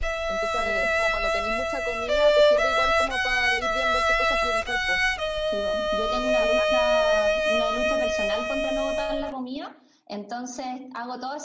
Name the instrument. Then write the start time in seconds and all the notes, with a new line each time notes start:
violin
0.02 E5
2.08 D5
2.57 E5
3.10 F#5
3.61 E5
4.66 F#5
5.18 D#5